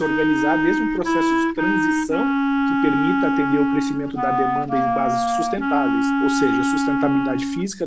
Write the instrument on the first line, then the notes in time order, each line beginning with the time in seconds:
clarinet
0.00 D#4
1.02 E4
1.55 D#4
2.08 C#4
4.14 B3
4.68 A#3
5.57 C#4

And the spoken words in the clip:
organizar desde um processo de transição que permita atender o crescimento da demanda em bases sustentáveis, ou seja, sustentabilidade física,